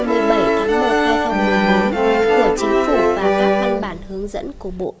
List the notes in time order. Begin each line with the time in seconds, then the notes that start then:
0.00 C#4 E4 A4
0.07 E5
0.66 D4 F#5
1.29 G3 B4 G5
1.91 A3 C4 A4 F5
2.24 B3 D4
2.56 C4 E4 G4 E5
2.86 F4 A4
3.18 G3 G4 B4 D5